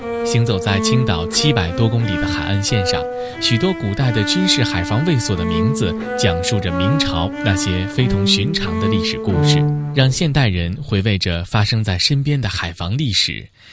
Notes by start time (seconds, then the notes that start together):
0.00 A#3
0.67 A3
1.35 A#3
1.66 C4
2.02 D4
2.67 B3
3.33 E4
4.03 D4
5.35 A3
6.02 B3
6.66 C#4
7.32 D4
8.00 G3
8.65 A3
9.32 D3